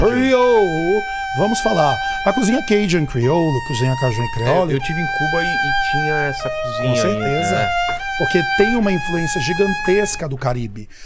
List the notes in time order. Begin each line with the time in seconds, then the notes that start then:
0.00 G5
3.21 A#5
4.79 G5
6.39 D#5
7.19 F5
7.98 G5
8.82 G#5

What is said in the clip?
Creole. Vamos falar. A cozinha Cajun Creole, cozinha Cajun É, Creole. eu tive em Cuba e, e tinha essa cozinha Com certeza. aí. É. Porque tem uma influência gigantesca do Caribe.